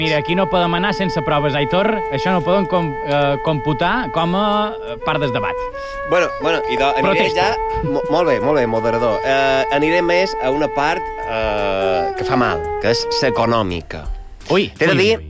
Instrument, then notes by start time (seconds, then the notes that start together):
flute
0.00 A4
4.99 B4
5.71 C#5
6.40 A4
7.83 B4
8.54 A4
11.77 G4
12.11 F#4
12.47 G#4
12.84 A#4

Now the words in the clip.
Mira, aquí no podem anar sense proves, Aitor. Això no ho poden com, eh, computar com a eh, part del debat. Bueno, bueno, i de, aniré Protesta. ja... Mo, molt bé, molt bé, moderador. Uh, aniré més a una part uh, que fa mal, que és l'econòmica. Ui, T'he de ui, dir, ui.